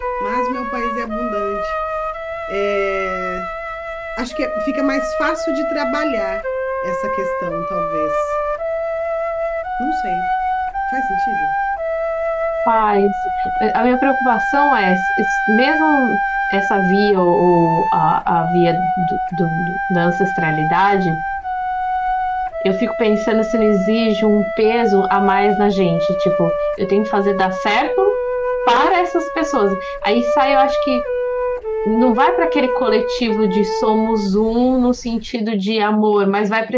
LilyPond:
\new Staff \with { instrumentName = "flute" } { \time 4/4 \tempo 4 = 56 b'8 cis''8 dis''4 e''2 | dis''4 e''4 c''4 d''4 | e''4 fis''4 g''4 e''4 | fis''4 g''2. |
a''4 fis''4 g''2 | fis''4 e''2 fis''4 | d''4 cis''4 b'4 cis''4 | d''4 b'8 a'8 b'4 a'4 | }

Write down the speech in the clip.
mais o meu país é abundante. É... Acho que é, fica mais fácil de trabalhar essa questão, talvez. Não sei. Faz sentido? Faz. A minha preocupação é, mesmo essa via ou a, a via do, do, da ancestralidade, eu fico pensando se não exige um peso a mais na gente, tipo, eu tenho que fazer dar certo para essas pessoas. Aí sai, eu acho que não vai para aquele coletivo de somos um no sentido de amor, mas vai para